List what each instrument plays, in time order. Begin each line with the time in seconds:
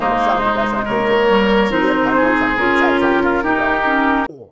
0.00 bassoon G#3, clarinet A#3, oboe D#4, flute C5
0.42 clarinet G#3
0.84 bassoon A#3, oboe A#4, flute C#5
1.29 clarinet G3
1.70 bassoon C4, clarinet D#4, flute C5
2.16 oboe G#4
2.57 bassoon C#4, clarinet F4, flute A#4
3.01 oboe G4
3.22 oboe F4
3.43 bassoon D#4, clarinet D#4, oboe G4
3.84 clarinet C#4